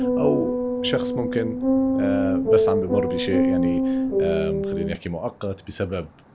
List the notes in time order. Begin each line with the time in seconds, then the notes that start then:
0.00 B3
1.61 C4
2.44 A3
2.89 B3
3.31 C4
4.11 G3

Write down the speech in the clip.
أو شخص ممكن آه، بس عم بمر بشيء يعني خلينا نحكي مؤقت بسبب